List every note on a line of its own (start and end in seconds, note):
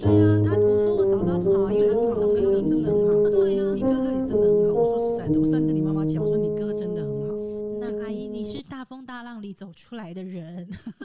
0.02 0.50 G#2
0.50 0.95 G#3
0.95 1.19 G3
1.20 1.44 F3
1.44 1.68 G3
1.68 1.90 G#3
1.90 2.14 A#3
2.14 2.37 G#3
2.38 2.61 G3
2.61 2.85 D#3
2.85 3.32 G#3
3.32 3.80 G3
3.81 4.29 C4
4.31 4.74 G#3
4.74 5.22 A#3
5.26 6.17 D#3
6.17 8.55 G#3